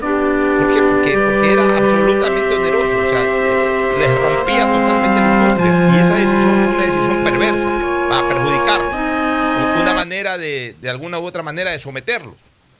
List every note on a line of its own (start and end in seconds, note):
0.00 1.11 B3
0.00 1.11 D4
0.00 1.16 G4
0.00 2.22 D5
1.11 2.23 G3
1.11 4.44 G4
1.11 2.25 B4
2.22 3.90 C4
2.22 7.81 C5
2.22 4.45 E5
3.92 4.46 A#3
4.45 5.01 G#3
4.45 5.58 C4
4.45 5.56 F5
5.05 5.56 G3
5.56 6.11 F3
5.56 8.91 F4
5.56 10.02 G#5
6.13 6.69 G3
6.69 7.80 G#3
7.81 8.91 A#3
7.81 8.92 C#5
8.91 10.02 C4
8.91 10.03 D#4
8.91 10.03 D#5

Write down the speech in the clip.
¿Por qué? Porque, porque era absolutamente oneroso, o sea, eh, les rompía totalmente la industria. Y esa decisión fue una decisión perversa para perjudicarlos. Una manera de, de alguna u otra manera, de someterlos.